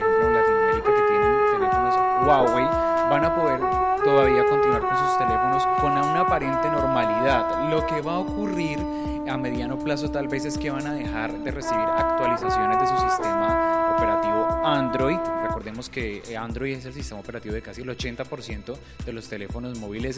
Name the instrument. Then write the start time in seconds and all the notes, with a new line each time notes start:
trombone
0.00 A4
0.84 G#4
1.60 F#4
2.42 E4
3.60 F#4
3.99 G#4
4.81 F#4
6.41 E4
8.01 D4
11.60 E4
12.41 F#4
13.20 E4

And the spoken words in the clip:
ejemplo en Latinoamérica, que tienen teléfonos Huawei, van a poder todavía continuar con sus teléfonos con una aparente normalidad. Lo que va a ocurrir a mediano plazo tal vez es que van a dejar de recibir actualizaciones de su sistema operativo Android. Recordemos que Android es el sistema operativo de casi el 80% de los teléfonos móviles